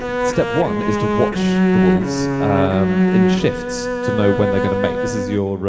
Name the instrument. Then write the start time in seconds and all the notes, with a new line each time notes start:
cello
0.00 B3
0.33 A#3
0.65 G#3
1.34 F#3
2.03 C#3
2.72 F#3
3.39 B3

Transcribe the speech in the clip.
step one is to watch the wolves um, in shifts to know when they're going to mate. This is your.